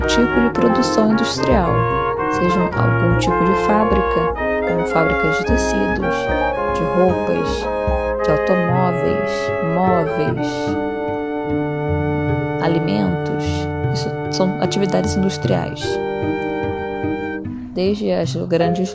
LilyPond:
<<
  \new Staff \with { instrumentName = "trumpet" } { \time 4/4 \tempo 4 = 110 ais'4 a'4 ais'8 c''8 cis''4 | c''4 ais'4 c''4 cis''4 | dis''8 f''16 fis''16 f''4 gis''4 g''4 | gis''2. dis''4 |
e''2~ e''8 g''8 fis''4~ | fis''1~ | fis''1~ | fis''4 g''2. | }
  \new Staff \with { instrumentName = "horn" } { \time 4/4 fis'4 f'4. a'8 ais'4~ | ais'8 a'8 f'4 a'4 ais'4 | gis'2. cis''4~ | cis''4 c''8 ais'8 c''2 |
cis''2. a'4~ | a'1~ | a'1~ | a'4 ais'2. | }
  \new Staff \with { instrumentName = "trombone" } { \time 4/4 dis'8 cis'8 c'4 cis'8 dis'8 f'4 | fis'8 f'16 dis'16 cis'4 f'2 | dis'4 cis'4 dis'4 cis'8 dis'8 | f'4 dis'8 cis'8 dis'4 gis'4~ |
gis'2 a'8 e'8 d'4~ | d'1~ | d'1~ | d'1 | }
  \new Staff \with { instrumentName = "tuba" } { \time 4/4 dis4 f8 dis8 cis8 c8 ais,8 cis8 | dis8 f8 ais,4 f4 ais4 | c'4 cis'4 c'4 ais4 | gis1 |
cis'2 a4 d'4~ | d'4 d2.~ | d1~ | d4 g2. | }
>>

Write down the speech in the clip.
tipo de produção industrial, seja algum tipo de fábrica, como fábricas de tecidos, de roupas, de automóveis, móveis, alimentos, isso são atividades industriais. Desde as grandes